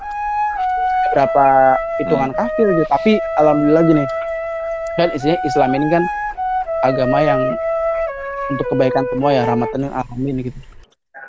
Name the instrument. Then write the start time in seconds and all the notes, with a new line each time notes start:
flute
0.00 G#5
0.56 F#5
1.14 E5
2.30 D#5
2.90 E5
5.19 F#5
5.75 G#5
6.35 F#5
6.65 E5
6.92 D#5
7.49 E5
8.06 C#5
8.62 B4
9.20 A4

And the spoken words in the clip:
berapa hitungan hmm. kafir gitu. Tapi alhamdulillah gini kan isinya Islam ini kan agama yang untuk kebaikan semua ya rahmatan alamin gitu.